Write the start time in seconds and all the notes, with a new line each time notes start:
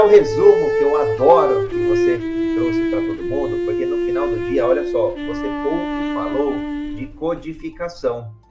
0.00 A#4
0.20 A4
1.18 G4
1.71 F4
2.19 E4
3.19 F4
5.15 D4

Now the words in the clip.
o resumo que eu adoro que você trouxe para todo mundo, porque no final do dia, olha só, você pouco falou de codificação.